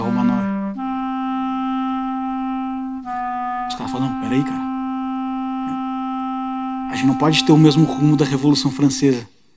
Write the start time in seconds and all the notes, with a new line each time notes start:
0.00 G3
0.75 C4
3.03 B3
3.80 C4